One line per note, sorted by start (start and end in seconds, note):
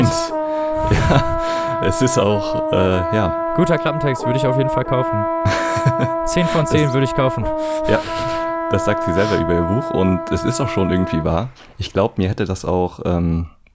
0.00 0.30 E4
0.30 0.94 D#4
0.98 2.26 E4
2.26 2.90 D#4
2.90 4.19 E4
4.21 4.84 D#4
4.84 7.40 E4
7.40 8.05 D#4
8.05 11.28 E4